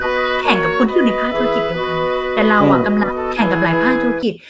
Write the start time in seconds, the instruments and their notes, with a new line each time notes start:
0.00 bassoon B3, clarinet F#4, oboe B4, flute D#5
0.43 bassoon A#3, flute C#5, oboe C#5
0.87 bassoon B3, oboe B4, flute D#5
1.31 bassoon E3, clarinet G#4, flute E5
1.72 bassoon B3, clarinet F#4, flute D#5
2.96 bassoon B2
3.16 oboe A4
3.35 bassoon E3, clarinet E4, oboe G#4, flute B4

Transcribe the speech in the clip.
แข่งกับคนที่อยู่ในภาคธุรกิจเดียวกันแต่เราอะกำลังแข่งกับหลายภาคธุรกิจ